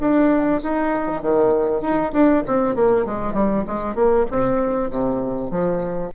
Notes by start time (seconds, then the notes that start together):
0.00 D4
0.63 D#4
1.21 D#3
1.81 D#4
2.12 D4
2.47 C4
2.75 A#3
3.05 G#3
3.33 G3
3.67 G#3
3.95 A#3
4.30 C4
4.90 C3
5.50 F3